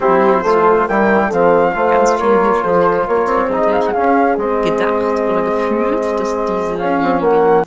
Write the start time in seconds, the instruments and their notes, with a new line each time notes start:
0.00 bassoon C4, trombone E4, horn G4, flute C5
0.41 bassoon A3, trombone F4, horn A4
0.87 bassoon G3, trombone E4, horn A#4, flute G5
1.27 bassoon F3, trombone C4, horn A4, flute F5
1.74 bassoon A3, trombone F4, horn C5
2.18 bassoon A#3, horn A#4, flute C#5
2.62 bassoon F3, horn A4, flute C5
3.06 bassoon A#3, horn A#4, flute C#5
3.25 bassoon C4
3.47 trombone D#4, horn G#4, flute D#5
3.71 flute F5
3.85 flute F#5
3.93 trombone C#4, bassoon C#4, flute F5
4.37 bassoon G#3, trombone C4, flute D#5
6.77 trombone C#4, bassoon C#4, flute F5
7.02 bassoon C4
7.20 bassoon A#3, horn A#4, flute F#5